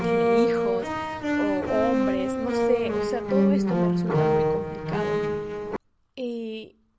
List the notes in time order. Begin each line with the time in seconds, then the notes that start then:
0.00 A#3
0.82 D#4
1.21 D4
1.66 C4
2.48 A#3
2.89 G#3
3.29 G3
3.68 F3
4.13 D#3
4.91 G#3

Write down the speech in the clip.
tiene hijos, o, hombres, no sé, o sea, todo esto me resulta muy complicado. y